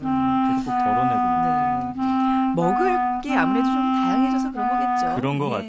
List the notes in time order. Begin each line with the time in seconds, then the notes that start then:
0.00 C4
0.64 B3
1.94 C4
2.57 B3
3.26 C4
4.53 B3